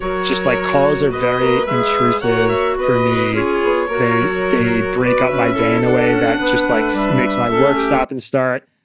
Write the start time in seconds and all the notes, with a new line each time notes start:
0.00 F#3 F#4 A#4 C#5
1.10 B3 B4 D#5
1.39 A#3
1.66 G#3 G#4 E5
2.19 A#3 F#4 C#5 F#5
2.48 E5
2.76 B3 B4 D#5
3.31 C#4 F4 G#4 C#5
3.63 B3
3.86 A#3 F#4 A#4
4.19 F#3
4.99 B3 B4 D5
5.26 C#4 E5
5.53 E4 A4
5.82 D4 F#5
6.10 C#4
6.38 B3 B4
6.69 A3
6.93 G3 E5
7.49 A3 C#4 A4
7.75 G4